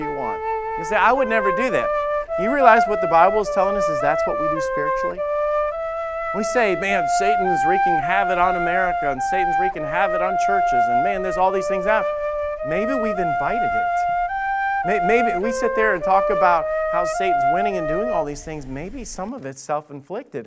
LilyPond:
\new Staff \with { instrumentName = "flute" } { \time 4/4 \tempo 4 = 105 a'2 c''4 d''4 | e''8 f''8 e''4 d''4 e''8 d''8 | c''4 d''4 e''2 | f''4 g''4 f''2 |
g''4 dis''4 f''4. dis''8 | d''2 dis''4 f''4~ | f''4 g''4 f''4 c''4 | d''4 dis''4 f''4 dis''4 | }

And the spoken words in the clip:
you want. You say, I would never do that. Do you realize what the Bible is telling us is that's what we do spiritually? We say, man, Satan's wreaking havoc on America and Satan's wreaking havoc on churches, and man, there's all these things out. Maybe we've invited it. Maybe we sit there and talk about how Satan's winning and doing all these things. Maybe some of it's self inflicted.